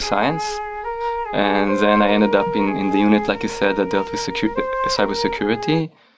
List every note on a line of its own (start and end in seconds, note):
0.01 0.84 G#4
0.84 1.24 A#4
1.24 1.66 G#4
1.67 2.07 C5
2.07 2.67 A#4
2.67 3.29 G#4
3.33 4.55 A#4
4.55 4.96 C5
4.96 5.37 A#4
5.38 5.79 G#4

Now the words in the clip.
science. And then I ended up in, in the unit, like you said, that dealt with secu- uh, cybersecurity